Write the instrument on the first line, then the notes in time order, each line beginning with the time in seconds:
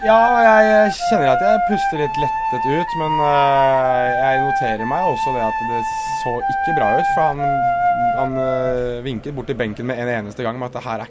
flute
0.00 G5
0.98 F5
1.69 G5
1.93 A5
2.86 A#5
3.82 G5
4.77 A5
6.39 G5
7.37 F5
8.29 E5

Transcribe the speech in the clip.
Ja, jeg kjenner at jeg puster litt lettet ut, men eh, jeg noterer meg også det at det så ikke bra ut. For han, han eh, vinket bort til benken med en eneste gang med at det her er